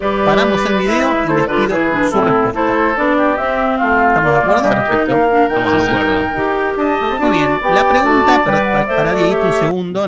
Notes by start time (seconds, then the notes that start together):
0.00 G3 G4 B4 D5
0.83 G#3 E4 E5
1.27 A3 A4 C5
1.46 D3 F4 B4 D5
1.69 E3 E4 G#4 B4
1.91 D4
2.10 A2 C4 E4 A4
2.53 A3 E4 A4 C5
2.95 B3 D4 D5
3.17 G4
3.37 C4 E5
3.77 A3 F4 F5
4.23 A#3 D5
4.42 G#3
4.62 G3 G4 D#5
4.87 D#3 D#4
5.08 A#3 A#4 F5
5.29 D4
5.48 D#3 D#4 G5
6.32 D#4 G4
6.76 D4 D#5 A5
7.00 A3
7.09 C4
7.18 D4 F#4 D5
7.61 B3 G4 G5
8.01 A3 F#4 A5
8.24 D4
8.46 G3 B4 G5
8.63 F#5
8.86 A3 C5 E5
9.09 F#4 D5
9.28 G4 C#5 E5